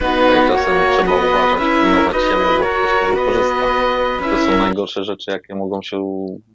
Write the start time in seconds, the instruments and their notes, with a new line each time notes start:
0.00 cello B3, viola D#4, flute F#4, oboe B4
0.52 cello A#3, viola F#4, oboe C#5
1.05 cello B3, flute B4, oboe D#5
1.57 cello C#4, viola E4, oboe E5
1.84 flute A#4
2.10 cello D#4, viola F#4, flute B4, oboe D#5
2.37 cello E4
2.60 cello F#4, flute A#4, oboe C#5
3.13 cello B3, flute B4, oboe D#5
4.19 cello C#4, viola E4, oboe E5
4.48 flute A#4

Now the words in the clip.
Tutaj czasem trzeba uważać, pilnować siebie, bo ktoś to wykorzysta. I to są najgorsze rzeczy, jakie mogą się,